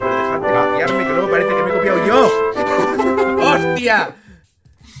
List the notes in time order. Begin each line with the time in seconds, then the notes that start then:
0.00 C4 E4 G4 C5
0.41 B3 D4 D5
0.83 C4 E5
1.05 G4 C5
1.25 G3 B4 D5
1.49 F4
1.68 G#3 E4 E5
1.88 D5
2.09 A3 A4 C5
2.54 B3 D4 G4 D5
2.95 C4 E5
3.16 F5
3.38 E3 G5
3.60 B3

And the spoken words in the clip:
Pero dejad de copiarme, que luego parece que me he copiado yo. ¡Hostia!